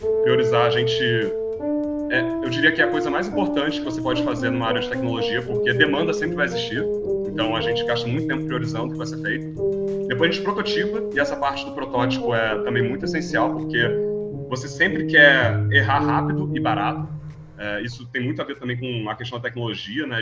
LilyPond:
\new Staff \with { instrumentName = "tuba" } { \time 4/4 \tempo 4 = 113 a2. d'4 | e'4~ e'16 f'4 d'4 dis'8 d'16~ | d'16 c'8 b8 c'8 ais8 gis8 g8 gis8 f16~ | f16 ais8 gis8 g8 dis8 ais4 dis8.~ |
dis2 g2 | gis4 cis'4. c'8 ais8 gis8 | g8 f8 dis4 gis4 cis4 | dis4 gis,4 d4 dis4 | }